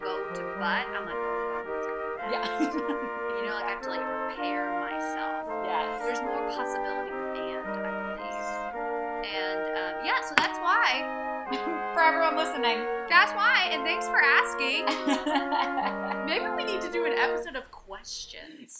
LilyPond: <<
  \new Staff \with { instrumentName = "flute" } { \time 4/4 \tempo 4 = 110 dis''2 d''4 dis''4 | f''4 d''2 c''4 | f''4 g''4 f''2 | g''4 dis''2 f''4~ |
f''4 g''2 ais''4 | gis''4 fis''4 f''4 fis''4 | gis''4 f''4 cis''4 dis''4 | f''4 dis''4 f''8 dis''8 cis''8 dis''8 | }
  \new Staff \with { instrumentName = "trumpet" } { \time 4/4 ais'1 | c''4 ais'2 a'4 | ais'2 c''4 ais'8 gis'8 | g'2 ais'4 c''4 |
ais'2. dis''4~ | dis''4 c''4 cis''2~ | cis''4 c''4 ais'4 gis'8 fis'8 | f'4 ais'4 f'2 | }
  \new Staff \with { instrumentName = "trombone" } { \time 4/4 g'2 f'4 g'4 | f'2. dis'4 | f'4 dis'2 d'4~ | d'4 dis'2. |
d'4 dis'2 fis'4 | dis'4 gis'2 ais'4 | dis'4 f'2 dis'4 | cis'2 c'4 ais4 | }
  \new Staff \with { instrumentName = "bassoon" } { \time 4/4 dis8 f8 g8 gis8 ais4 dis4 | a4 ais2 c'4 | d'4 dis'4 a4 ais4 | b4 c'4 g4 gis4 |
ais4 dis2 dis'4 | c'4 gis4 cis'8 c'8 ais4 | gis4 a4 ais4 c'4 | cis'4 g4 a4 ais4 | }
>>